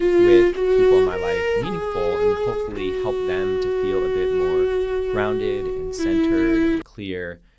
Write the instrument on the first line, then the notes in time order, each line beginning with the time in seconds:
viola
0.00 F4
0.55 F#4
1.11 A#4
1.63 G#4
2.76 F#4
5.98 E4